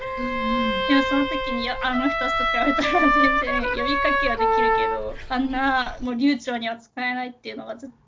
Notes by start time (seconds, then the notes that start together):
0.00 C5
1.91 E5
2.82 D5
3.45 C#5
3.61 B4
3.76 C#5
4.38 A4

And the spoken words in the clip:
うんうん、でもその時にあの人たちと比べたら全然読み書きはできるけど、あんなもう流暢には使えないっていうのがずっ